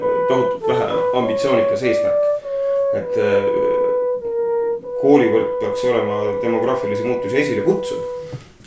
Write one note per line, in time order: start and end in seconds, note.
0.00 0.60 B4
0.60 0.88 A4
0.88 1.18 B4
1.21 1.81 C#5
1.81 2.41 D5
2.42 3.01 C#5
3.01 4.21 B4
4.21 4.81 A#4
4.82 8.41 B4